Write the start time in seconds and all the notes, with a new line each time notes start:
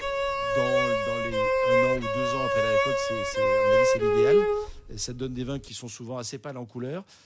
0.00 C#5
1.31 C5
2.01 C#5
3.34 C5
3.99 G#4